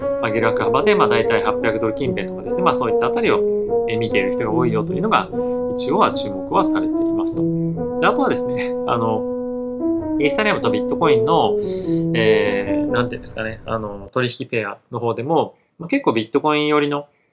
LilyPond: \new Staff \with { instrumentName = "tuba" } { \time 4/4 \tempo 4 = 147 cis'4 b8 ais8 gis4 ais8 b8 | cis'4 fis4 b4 ais4 | gis4 ais4 b4 e4 | fis4 b2 cis'4 |
dis'4 e'4 e4 b4~ | b1 | e'8 dis'8 cis'4 b4 a4 | gis8 fis8 e4 a8 b8 d'8 b8 | }